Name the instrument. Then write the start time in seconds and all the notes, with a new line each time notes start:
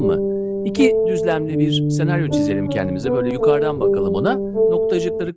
tuba
0.00 G3
0.76 A3
1.49 D3
2.30 D4
2.65 C#4
3.05 B3
3.38 A3
3.79 G3
4.53 A3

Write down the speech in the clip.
mı? İki düzlemli bir senaryo çizelim kendimize. Böyle yukarıdan bakalım ona. Noktacıkları